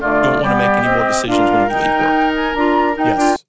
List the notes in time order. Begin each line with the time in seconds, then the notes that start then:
0.00 D3 A3 F4 D5
0.42 G3 B3 G4
0.82 C4 D#5
1.26 D4 F4 A#4 F5
1.68 D#4 G5
2.36 G#5
2.54 D4 F4 A#5
2.93 D#4 G5
3.16 D4 F4